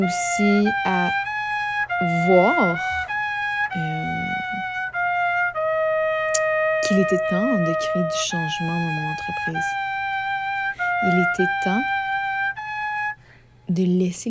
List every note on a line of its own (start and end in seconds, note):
0.00 0.61 F5
0.64 1.24 G5
1.24 1.86 G#5
1.88 2.74 F5
2.74 3.05 F#5
3.08 3.69 G#5
3.70 4.92 F#5
4.93 5.54 F5
5.54 8.29 D#5
8.29 9.51 G#5
9.53 10.75 G5
10.78 11.37 F5
11.37 12.55 G5
12.55 13.16 G#5